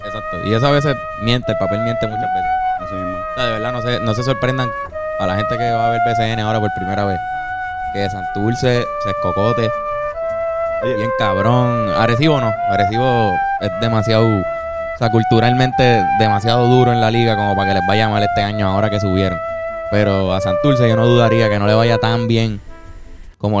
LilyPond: \new Staff \with { instrumentName = "flute" } { \time 4/4 \tempo 4 = 86 dis''2 e''4 fis''4 | dis''2 cis''4 dis''4 | f''4 fis''2.~ | fis''8 d''2 e''4 c''8~ |
c''8 d''4 e''8 f''8 g''4 e''8~ | e''4. fis''4 g''4 fis''8~ | fis''8 g''4. f''8 e''4.~ | e''4 d''4 c''4 b'4 | }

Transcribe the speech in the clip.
Exacto. Y eso a veces miente, el papel miente muchas veces. Así mismo. O sea, de verdad, no se, no se sorprendan a la gente que va a ver BCN ahora por primera vez. Que Santurce se escocote, Oye, bien cabrón. Arecibo no. Arecibo es demasiado, o sea, culturalmente demasiado duro en la liga como para que les vaya mal este año ahora que subieron. Pero a Santurce yo no dudaría que no le vaya tan bien como